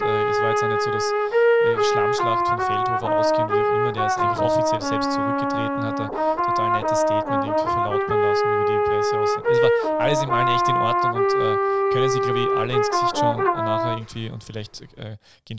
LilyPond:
\new Staff \with { instrumentName = "trombone" } { \time 4/4 \tempo 4 = 137 gis'2. ais'4 | gis'4 f'4 fis'4 dis'4 | gis'4 fis'8 f'8 dis'4 cis'4~ | cis'2 dis'8 f'4 dis'8~ |
dis'8 cis'8 dis'8 f'8 g'8 gis'4.~ | gis'4. ais'4 dis'4 f'8~ | f'4. g'2~ g'8~ | g'4 gis'8 f'8 d'8 g'16 f'16 e'4 | }